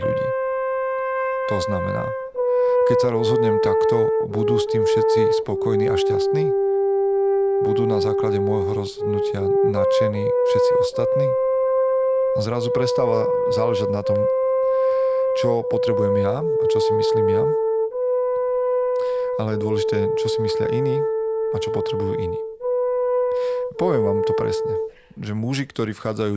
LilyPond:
\new Staff \with { instrumentName = "horn" } { \time 4/4 \tempo 4 = 77 c''2. b'4 | a'4. gis'8 a'4 g'4~ | g'2.~ g'8 gis'8 | g'8 c''8 b'4 c''2 |
b'2 c''2 | b'4 a'2 b'4~ | b'4 a'2.~ | a'4 b'4. a'4. | }